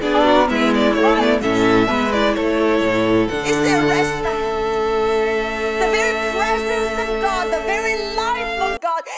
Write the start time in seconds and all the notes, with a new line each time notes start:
0.00 B3 D4 G#4 D5
0.24 F#4
0.47 G#3 B3 E4 E5
0.74 D5
0.93 A3 C#5
1.15 B3 D5
1.41 A2 C#4 A4 E5
1.87 G#3 B3 B4
2.12 E4 D5
2.33 A3 A4 C#5
2.80 A2
3.28 D3 D4 F#5
4.20 A3 C#4 E5
8.34 F5
8.54 G4